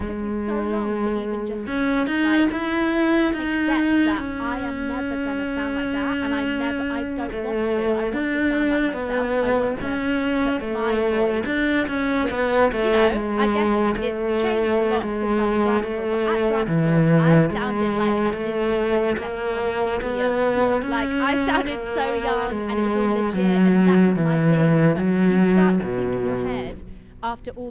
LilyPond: \new Staff \with { instrumentName = "cello" } { \time 4/4 \tempo 4 = 72 gis2 cis'8 dis'8 e'4 | dis'4 cis'2.~ | cis'8. a4 d'4 b4 cis'16~ | cis'8. a4 d'8 cis'8 b8 a8 gis16~ |
gis8. a4~ a16 gis4 a4 | e4 gis4 a4 ais4 | b4 cis'4 ais4 gis4 | fis4 e4 fis4 b,4 | }